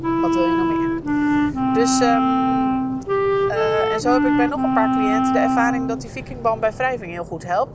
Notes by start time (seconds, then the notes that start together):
0.00 E4
1.02 D4
1.52 C4
3.05 G4
3.52 A4
4.01 D4
4.52 C4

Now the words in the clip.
wat wil je nog meer? Dus, um, uh, en zo heb ik bij nog een paar cliënten de ervaring dat die vikingbalm bij wrijving heel goed helpt.